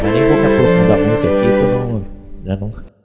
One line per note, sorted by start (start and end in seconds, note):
0.00 0.32 A3
0.00 0.62 E4
0.00 1.22 A4
0.00 1.23 C5
0.33 0.62 G3
0.62 0.92 F3
0.62 1.86 D4
0.94 1.25 D3
1.23 1.88 G3
1.23 1.87 G4
1.23 1.84 B4